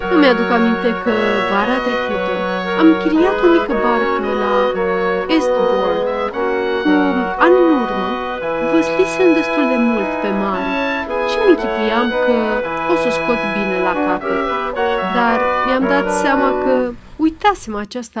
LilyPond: <<
  \new Staff \with { instrumentName = "oboe" } { \time 4/4 \tempo 4 = 114 cis''2 e''4 dis''4 | cis''2 b'4 cis''4 | dis''4 cis''4 dis''4. e''8 | fis''2 dis''2 |
gis''1 | a''4 gis''4 fis''2 | gis''2. e''4 | fis''8 e''8 d''4 cis''8 b'4. | }
  \new Staff \with { instrumentName = "clarinet" } { \time 4/4 ais'2 cis''4. b'8~ | b'4 ais'4 gis'4 fis'4~ | fis'2. gis'4 | fis'4 ais'4 b'2~ |
b'1 | cis''4 gis'4 cis''4 b'4~ | b'2. ais'8 b'8 | cis''4 b'4 ais'4 fis'4 | }
  \new Staff \with { instrumentName = "trombone" } { \time 4/4 fis'1~ | fis'2 dis'8 e'8 dis'8 cis'8~ | cis'16 b8. ais4 b2 | cis'4 fis'2. |
e'1~ | e'2. dis'4 | e'2~ e'8 fis'8 g'4 | fis'2 e'8 d'4. | }
  \new Staff \with { instrumentName = "bassoon" } { \time 4/4 fis2 ais,4 b,4 | fis2 gis4 ais4 | b4 fis4 b8 ais8 gis4 | ais4 fis4 b4 b,4 |
e2 e'4 dis'4 | cis'4 b4 a4 b4 | e2 e'8 d'8 cis'8 b8 | ais8 fis8 b4 fis4 b,4 | }
>>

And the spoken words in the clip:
Îmi aduc aminte că vara trecută am chiriat o mică barcă la Estbourne. Cu ani în urmă, văslisem destul de mult pe mare și mi închipuiam că o să o scot bine la capăt. Dar mi-am dat seama că uitasem această